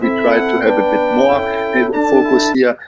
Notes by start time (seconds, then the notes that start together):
0.00 C4 E4 A4 E5
0.31 F#5
0.61 B3 D4 B4 G5
1.27 C#4 E4 A4
1.91 D4 A5
2.23 E4